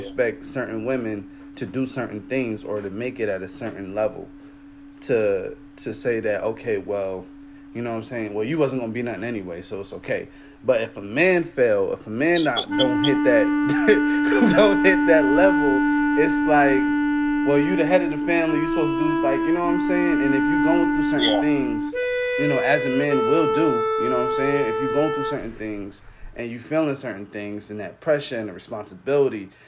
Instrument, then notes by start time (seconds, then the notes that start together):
clarinet
0.00 C#4
12.68 D4
18.45 E4
19.63 D4
21.92 B4
23.07 A4